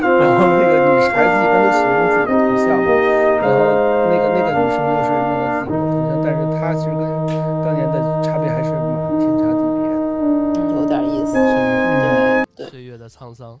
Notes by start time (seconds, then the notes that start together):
0.00 C4 F4 C5 F5
1.13 A#3 D4 A#4
1.71 G#4
2.26 C4 D#4 G4 D#5
2.85 A#3
3.40 G#3 C5 F5
4.52 A#3 D4 A#4
5.67 D#3 D#4 G5
9.08 D#4
10.19 D4
11.33 C4 C5 G#5